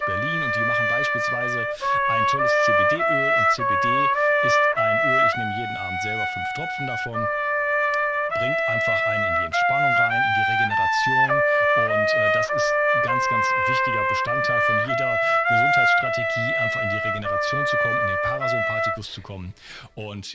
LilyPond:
\new Staff \with { instrumentName = "trumpet" } { \time 4/4 \tempo 4 = 101 d''2. cis''4 | d''4 e''4 cis''4 d''4 | e''4 fis''2. | d''2 e''2 |
f''4 g''4 a''4 d''4 | dis''4 d''4 c''2 | d''4 e''4 f''4 e''4~ | e''4 d''2 e''4 | }